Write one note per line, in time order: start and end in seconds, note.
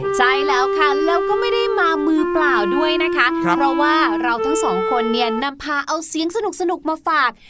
0.00 2.14 G4
2.14 3.23 F4
3.24 4.33 E4
4.34 5.43 A4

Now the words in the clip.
ใช่แล้วค่ะ แล้วก็ไม่ได้มามือเปล่าด้วยนะคะครับเพราะว่าเราทั้งสองคนเนี่ยนำพาเอาเสียงสนุกสนุกๆมาฝาก